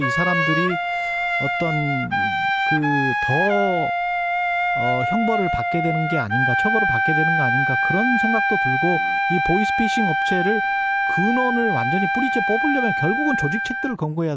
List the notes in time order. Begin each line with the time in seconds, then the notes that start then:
0.00 C#5
0.68 F5
2.10 G5
2.81 G#5
3.49 F5
6.29 G5